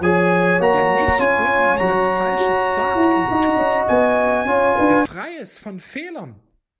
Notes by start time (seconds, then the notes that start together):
0.00 F3 G#4 C#5 G#5
0.59 A#3 F#4 A#5
1.18 C#4 F4 G#5
1.77 F#3 F#4 A#5
2.38 F#4
2.95 E4
3.30 D#4 D#5
3.55 C#4
3.87 B3 G#5
4.45 C#4 F4 C#5
4.75 D4 B4